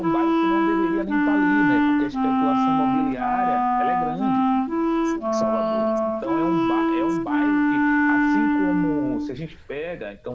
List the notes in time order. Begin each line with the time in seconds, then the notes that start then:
0.00 E4
1.07 D4
2.11 C4
3.16 B3
4.16 C4
4.67 E4
5.19 A3
6.24 E4
7.26 D4